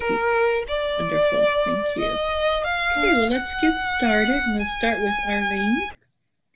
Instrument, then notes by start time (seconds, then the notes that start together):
violin
0.00 A#4
0.67 D5
1.98 D#5
2.64 F5
3.31 F#5
4.59 G#5